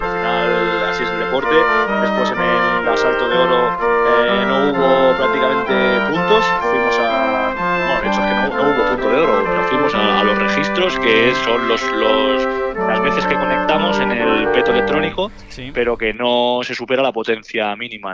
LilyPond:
<<
  \new Staff \with { instrumentName = "oboe" } { \time 4/4 \tempo 4 = 127 f''2. d''4 | dis''4 d''4 c''2 | d''4 e''4 f''2 | g''4 a''4 g''2 |
a''4 g''4 f''4 e''4 | d''2. e''4~ | e''2. d''4 | c''4 ais'4 a'8 g'4. | }
  \new Staff \with { instrumentName = "trumpet" } { \time 4/4 c''2. ais'4~ | ais'8 a'8 ais'2 a'4 | ais'2 a'4 c''4 | ais'4 a'4 d''4 c''4~ |
c''4. b'8 a'4 g'8 c''8~ | c''4 b'2 c''4~ | c''4 g'2 a'4~ | a'4. g'8 fis'4 d'4 | }
  \new Staff \with { instrumentName = "trombone" } { \time 4/4 a'2. f'4 | dis'4 f'4 g'4 f'4~ | f'4 g'4 c'4 f'4 | e'4 f'2 e'4 |
f'8 e'8 d'4 c'8 d'8 e'8 f'16 g'16 | a'4 g'2.~ | g'4 c'2 a4 | d'2 c'8 ais4. | }
  \new Staff \with { instrumentName = "bassoon" } { \time 4/4 f2. ais8 a8 | g4 f4 dis4 f4 | ais4 g4 f4 a4 | g4 f4 ais4 c'4 |
f4 g4 a8 b8 c'8 a8 | f8 d8 g2 c4~ | c4 c'2 fis4~ | fis4 g4 d4 g,4 | }
>>